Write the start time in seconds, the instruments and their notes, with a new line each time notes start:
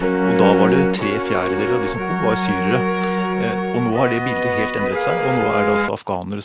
0.00 cello F#3, trombone A#3, violin C#4, trumpet F#4
0.98 cello A#3, trombone C#4, violin F#4, trumpet C#5
1.94 cello F#3, trombone F#4, violin A#4
3.92 cello B3, violin B4, trumpet D#5
4.90 cello A#3, trombone G#4, trumpet F5
5.41 cello G#3